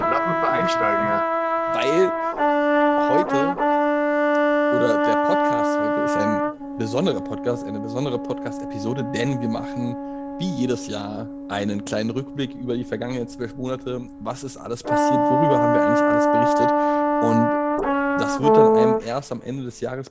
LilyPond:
\new Staff \with { instrumentName = "trombone" } { \time 4/4 \tempo 4 = 101 e'1 | d'4. cis'8 d'2~ | d'2. cis'4~ | cis'1~ |
cis'1~ | cis'1~ | cis'4 d'2.~ | d'2 cis'4 a4 | }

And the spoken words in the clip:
äh, lass uns da einsteigen. Ja. weil heute oder der Podcast heute ist ein besonderer Podcast, eine besondere Podcast-Episode, denn wir machen wie jedes Jahr einen kleinen Rückblick über die vergangenen zwölf Monate. Was ist alles passiert? Worüber haben wir eigentlich alles berichtet? Und das wird dann einem erst am Ende des Jahres